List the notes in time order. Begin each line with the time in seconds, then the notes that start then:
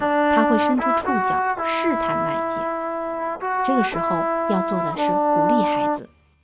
0.00 D4
0.78 E4
1.05 F#4
1.57 E4
3.40 F#4
3.94 E4
4.96 D4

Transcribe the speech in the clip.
他会伸出触角。试探外界，这个时候要做的是鼓励孩子，